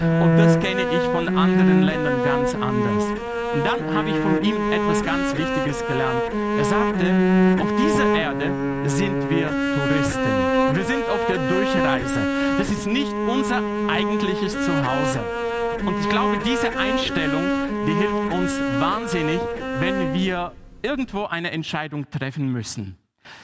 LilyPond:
\new Staff \with { instrumentName = "cello" } { \time 4/4 \tempo 4 = 95 e4 b4 fis4 b4 | gis4 ais4 dis4 gis4 | cis'8 c'8 ais4 gis4 fis4 | gis4 cis2 cis'4 |
c'4 ais4 c'4 cis'4 | gis2. cis'8 c'8 | ais4 gis4 ais8 c'8 cis'4 | gis4 cis'4 ais4 c'4 | }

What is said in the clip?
Und das kenne ich von anderen Ländern ganz anders. Und dann habe ich von ihm etwas ganz Wichtiges gelernt. Er sagte, auf dieser Erde sind wir Touristen. Wir sind auf der Durchreise. Das ist nicht unser eigentliches Zuhause. Und ich glaube, diese Einstellung, die hilft uns wahnsinnig, wenn wir irgendwo eine Entscheidung treffen müssen.